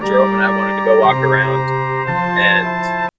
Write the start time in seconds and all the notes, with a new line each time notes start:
0.00 G3 G4 D5 A#5
1.04 C3 C5
2.06 F3 F4 A5
2.61 E4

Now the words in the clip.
Jerome and I wanted to go walk around, and